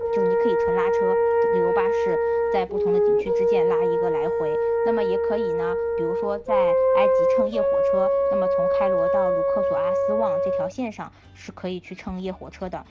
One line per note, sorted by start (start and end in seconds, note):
0.00 2.68 A#4
2.69 3.23 G#4
3.25 6.46 A#4
6.46 7.52 C5
7.52 10.72 C#5